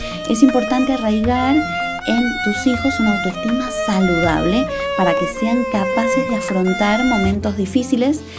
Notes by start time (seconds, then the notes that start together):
0.00 D#5
1.34 F5
2.00 F#5
2.66 F5
3.33 D#5
4.00 F5
4.36 D#5
4.68 C#5
5.33 C5
6.64 F5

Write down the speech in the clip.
Es importante arraigar en tus hijos una autoestima saludable para que sean capaces de afrontar momentos difíciles